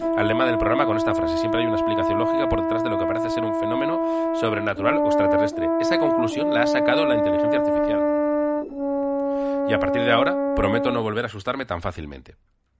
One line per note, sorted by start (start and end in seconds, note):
0.00 4.71 E4
4.76 5.52 D4
5.52 6.31 E4
6.31 8.67 D4
8.68 11.05 C#4